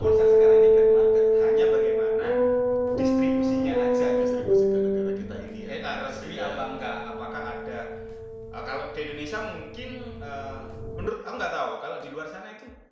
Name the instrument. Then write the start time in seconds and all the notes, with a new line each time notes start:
tuba
0.01 A3
2.22 B3
2.97 C4
3.70 B3
4.46 G3
5.19 A3